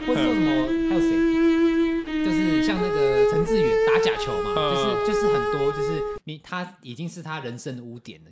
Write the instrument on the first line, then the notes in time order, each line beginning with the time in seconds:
viola
0.00 D#4
0.66 E4
2.06 D#4
2.76 G#4
3.46 A4
4.14 G#4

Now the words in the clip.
或者说什么还有谁？就是像那个陈志远打假球嘛，就是就是很多，就是你他已经是他人生的污点了。